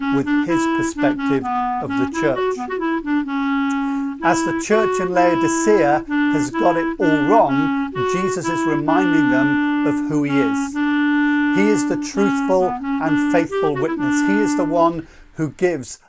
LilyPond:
\new Staff \with { instrumentName = "clarinet" } { \time 4/4 \tempo 4 = 129 cis'8 d'8 e'4 d'8 cis'8 b4 | cis'8 e'8 fis'8 b16 fis'16 e'8 d'8 cis'4~ | cis'4 e'4 fis'4 e'4~ | e'4 d'4 e'4 d'4 |
cis'4 fis'4 e'4 d'4~ | d'2 cis'4 d'4~ | d'2 cis'4 b8 cis'8 | d'4 g'8 fis'16 e'16 d'2 | }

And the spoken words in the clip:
with his perspective of the church. As the church in Laodicea has got it all wrong, Jesus is reminding them of who he is. He is the truthful and faithful witness. He is the one who gives